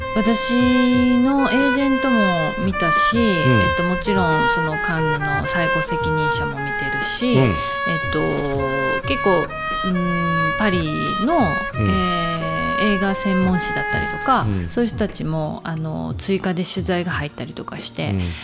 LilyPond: \new Staff \with { instrumentName = "oboe" } { \time 4/4 \tempo 4 = 133 c''2. b'4 | c''2 d''4 c''4~ | c''4 ais'4. gis'8 ais'8 g'8 | c''4 ais'4. gis'4. |
cis''2. c''4 | cis''4 dis''4 cis''2 | dis''4 cis''4 dis''4. cis''8~ | cis''4 c''4 gis'2 | }